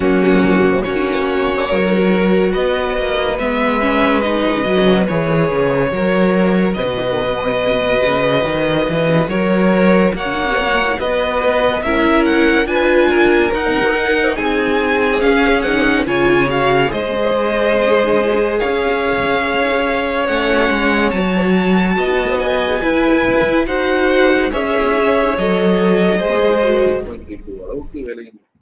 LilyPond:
<<
  \new Staff \with { instrumentName = "violin" } { \time 4/4 \tempo 4 = 71 fis'4 cis''2 dis''4 | e''4 dis''4 cis''2 | dis''2. cis''4 | fis''4 dis''4 e''8 fis''8 gis''4 |
fis''4 gis''4 f''8 fis''8 gis''8 f''8 | dis''2 f''2 | fis''4 a''4. gis''4. | fis''4 e''4 dis''2 | }
  \new Staff \with { instrumentName = "violin" } { \time 4/4 cis'4 fis'4 ais'4 b'4~ | b'2. ais'4 | b'2. ais'4 | cis''4 b'4 ais'4 b'8 ais'8~ |
ais'4 gis'2 cis''4 | c''2 cis''2~ | cis''2 dis''4 b'4 | c''4 cis''2 c''4 | }
  \new Staff \with { instrumentName = "viola" } { \time 4/4 ais4 cis'4 fis'2 | b8 cis'8 dis'8 fis'8 gis'4 fis'4~ | fis'1~ | fis'2 e'4 f'4 |
dis'2 cis'8 dis'8 f'8 fis'8 | gis'1 | cis'4 fis'2 e'4 | fis'4 gis'4 a'4 gis'8 fis'8 | }
  \new Staff \with { instrumentName = "cello" } { \time 4/4 fis4 ais4 fis4 b8 ais8 | gis4. fis8 e8 cis8 fis4 | b,4. cis8 dis8 e8 fis4 | ais4 b4 cis'4 d'4 |
dis'4 c'4 cis'4 cis4 | gis2 cis'2 | a8 gis8 fis4 b4 e'4 | dis'4 cis'4 fis4 gis4 | }
>>